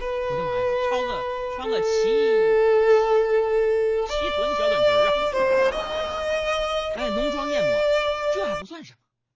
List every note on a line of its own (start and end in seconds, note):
0.00 1.62 B4
1.62 4.09 A4
4.09 5.32 D5
5.32 5.71 C5
5.71 6.95 D#5
6.98 8.62 D5